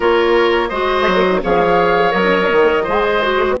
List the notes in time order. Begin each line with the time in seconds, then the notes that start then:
0.00 A#3 F4 A#4 C#5
0.68 G#3 F#4 C5 D#5
1.07 F#3
1.42 F3 G#4 C#5 F5
2.12 F#3 A#4 D#5
2.51 D#3
2.83 G#3 G#4 C5
3.21 F#4